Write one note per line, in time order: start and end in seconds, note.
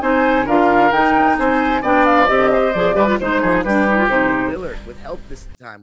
0.00 0.46 C4
0.00 0.45 D#4
0.00 0.45 C5
0.00 0.46 G#5
0.45 0.91 D4
0.45 0.92 F4
0.45 1.36 A#4
0.45 0.91 F5
0.91 1.37 D#4
0.91 1.82 D#4
0.91 1.37 G5
1.38 1.82 C4
1.38 1.81 C5
1.38 1.83 G#5
1.81 2.28 B3
1.81 2.27 D4
1.81 2.49 D5
1.81 2.05 G5
2.05 2.27 F5
2.27 2.74 C4
2.27 2.72 G4
2.27 2.72 D#5
2.53 2.95 C5
2.72 2.95 F3
2.72 2.93 G#4
2.72 3.18 D5
2.93 3.18 G3
2.93 3.05 G4
2.93 3.18 B4
3.07 3.18 F4
3.19 3.42 G#3
3.19 3.66 D#4
3.19 3.62 C5
3.19 3.41 C5
3.41 3.64 F3
3.41 3.64 G#4
3.62 4.08 G3
3.62 3.87 D4
3.62 4.55 G4
3.62 4.08 B4
3.87 3.97 D#4
3.97 4.09 F4
4.08 4.54 C3
4.08 4.55 D#4
4.08 4.54 C5